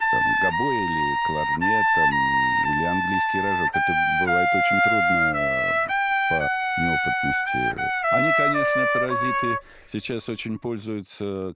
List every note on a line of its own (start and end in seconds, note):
0.00 0.51 A5
0.51 1.58 A#5
1.60 2.11 A5
2.11 2.64 A#5
2.64 3.71 A5
3.73 4.26 G5
4.26 5.33 F5
5.33 5.87 E5
5.88 6.40 G5
6.40 7.46 F#5
7.46 7.73 G5
7.77 8.03 F#5
8.03 8.53 E5
8.53 9.07 D5
9.09 9.62 C#5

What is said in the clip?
Там гобой или кларнет, там, или английский рожок. Это бывает очень трудно по неопытности. Они, конечно, паразиты сейчас очень пользуются